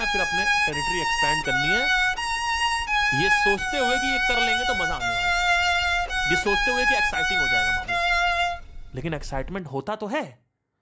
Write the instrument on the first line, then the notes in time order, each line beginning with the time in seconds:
violin
0.00 G#5
0.72 A#5
1.44 F#5
2.16 A#5
2.86 G#5
3.57 F#5
5.00 F5
6.09 F#5
6.45 G#5
7.12 F#5
7.87 F5